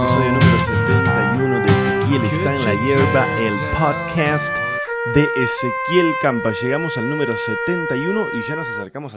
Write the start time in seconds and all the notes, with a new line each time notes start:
0.00 C5
0.66 A#4
1.38 G4
2.11 C5
4.16 D5
4.87 A#4
5.57 C5
6.27 A#4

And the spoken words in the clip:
episodio número 71 de Ezequiel está en la hierba, el podcast de Ezequiel Campa. Llegamos al número 71 y ya nos acercamos